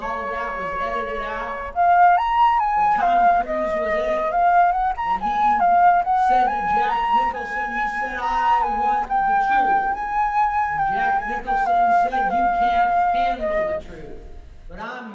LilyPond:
\new Staff \with { instrumentName = "flute" } { \time 4/4 \tempo 4 = 139 cis''1 | f''4 ais''4 gis''4 f''4 | dis''2 f''4 fis''8 ais''8 | gis''4 f''4 fis''4 gis''4 |
ais''4 gis''2 ais''4 | gis''4 g''2 gis''4~ | gis''4 g''4 gis''8 g''8 f''4 | g''8 f''2~ f''8 dis''4 | }